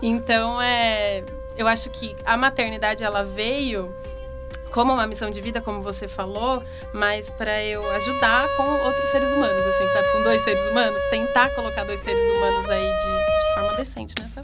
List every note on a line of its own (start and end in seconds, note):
0.00 7.80 C5
7.82 12.02 C#5
12.04 12.64 A#4
12.64 13.82 D#5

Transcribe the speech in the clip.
Então, é, eu acho que a maternidade ela veio como uma missão de vida, como você falou, mas para eu ajudar com outros seres humanos, assim, sabe? Com dois seres humanos, tentar colocar dois seres humanos aí de, de forma decente nessa